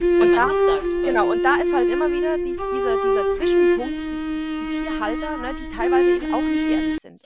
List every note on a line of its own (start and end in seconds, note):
0.00 0.40 F4
0.40 0.80 G4
0.81 2.58 F4
2.58 3.38 G4
3.40 3.79 F4
3.79 5.79 D#4
5.79 6.19 F4
6.21 6.98 D#4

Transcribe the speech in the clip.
wenn Und man da- nichts sagt. Genau, quasi. und da ist halt immer wieder dies, dieser, dieser Zwischenpunkt, dies, die Tierhalter, ne, die teilweise eben auch nicht ehrlich sind.